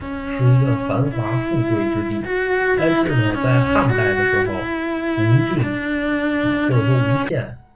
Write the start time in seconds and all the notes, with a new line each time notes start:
0.01 C#4
1.11 E4
2.24 F#4
2.78 E4
3.09 D#4
3.34 C#4
3.89 F#4
4.45 E4
5.62 D4
6.71 C#4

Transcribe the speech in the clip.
是一个繁华富贵之地。但是呢，在汉代的时候，吴郡啊，或者说吴县，